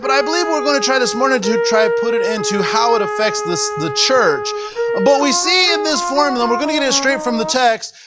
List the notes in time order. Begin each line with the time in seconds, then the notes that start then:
0.02 G#4
1.42 A#4
2.36 G#4
4.75 A#4
5.20 F4
5.43 F#4
5.66 G#4
5.92 F4
6.15 F#4
6.40 F4
6.63 D#4
6.85 C#4
7.09 D#4